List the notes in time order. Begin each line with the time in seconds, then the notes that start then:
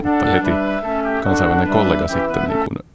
0.00 D4 A4 F#5
0.41 G3 B4 E5
0.82 A3 C#4 A4
1.04 G4
1.22 D3 D4 F#4 F#5
1.64 G3 B4 E5
2.06 E3 C#4 G4
2.27 B3 B4
2.47 A3 C#4 A4